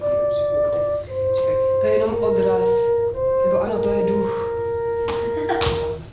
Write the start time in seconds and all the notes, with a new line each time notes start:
0.00 D5
1.07 C5
2.10 A#4
3.14 C5
3.65 A#4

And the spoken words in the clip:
všechno. Čekaj, to je jenom odraz, nebo ano, to je duch.